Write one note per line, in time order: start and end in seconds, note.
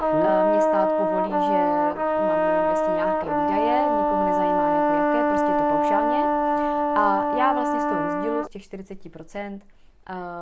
0.00 1.30 D#4
1.30 1.95 D4
1.95 3.25 D#4
3.26 8.47 D4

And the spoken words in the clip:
Hmm. Eh, mě stát povolí, že mám milion dvěstě nějaké výdaje, nikoho nezajímá jako jaké, prostě je to paušálně. A já vlastně z toho rozdílu, z těch 40%, uh,